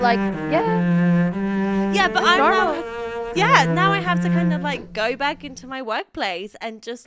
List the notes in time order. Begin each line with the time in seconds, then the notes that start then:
0.00 G3
0.33 D#3
0.65 F3
1.32 G3
2.01 A3
2.68 A#3
3.35 E3
4.05 F3